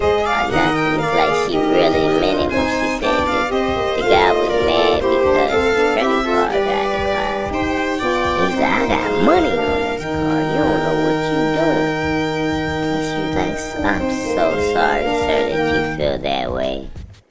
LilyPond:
<<
  \new Staff \with { instrumentName = "violin" } { \time 4/4 \tempo 4 = 120 dis''8 f''8 fis''8 g''8 f''4 dis''4~ | dis''4 gis''4 g''8 f''8 dis''4 | f''8 dis''8 d''4 c''4 f''4 | e''4 d''2 g''4~ |
g''2 f''2 | g''1~ | g''1~ | g''4 f''2 g''4 | }
  \new Staff \with { instrumentName = "viola" } { \time 4/4 c''8 d''8 dis''4 d''4 ais'4~ | ais'4 c''4 d''4 c''4~ | c''4 ais'8 a'8 g'4 a'4 | g'8 a'8 b'2 c''4 |
d''4 c''2 ais'4~ | ais'1~ | ais'1 | c''2 ais'2 | }
  \new Staff \with { instrumentName = "saxophone" } { \time 4/4 gis'4 ais'4. gis'8 g'4~ | g'8 f'8 dis'4 d'4 g'4 | f'2 e'8 d'8 c'8 d'8 | e'8 f'8 g'2. |
f'4 dis'2 d'4 | dis'1~ | dis'1~ | dis'2 d'4 ais4 | }
  \new Staff \with { instrumentName = "tuba" } { \time 4/4 gis4 dis4 ais4 dis4 | dis'8 d'8 c'4 b4 c'8 ais8 | a4 ais2 a8 b8 | c'4 g2 dis'4 |
b4 c'8 ais8 gis4 ais4 | dis1~ | dis2. dis'8 d'8 | c'8 ais8 gis4 ais4 dis4 | }
>>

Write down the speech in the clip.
or nothing. It's like she really meant it when she said this. the guy was mad because his credit card got declined. He's like, I got money on this card. You don't know what you doing. And she was like, I'm so sorry, sir, that you feel that way.